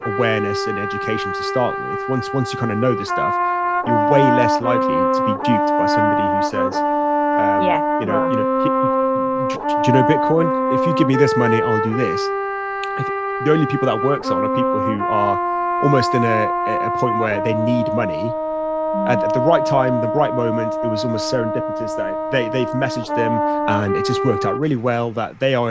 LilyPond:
\new Staff \with { instrumentName = "trombone" } { \time 4/4 \tempo 4 = 78 g'1 | f'4 d'4 c'4 d'4~ | d'8 c'16 d'4.~ d'16 c'4.~ | c'8 d'4 c'4 a'4 g'8~ |
g'2~ g'8 c'4 f'8~ | f'2~ f'8 dis'4.~ | dis'1~ | dis'2 d'4 g'4 | }